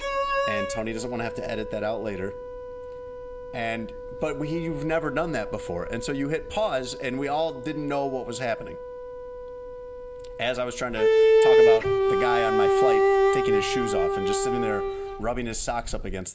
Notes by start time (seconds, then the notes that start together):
0.00 C#5
0.84 B4
10.96 A4
11.83 G4